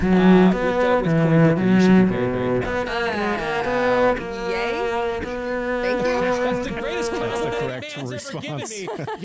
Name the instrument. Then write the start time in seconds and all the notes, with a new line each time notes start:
cello
0.01 F#3
0.52 B3
1.04 E3
1.57 F#3
2.09 B2
2.65 B3
2.86 A#3
3.13 G#3
3.39 A#3
3.64 B3
4.17 A#3
5.23 B3
6.68 A#3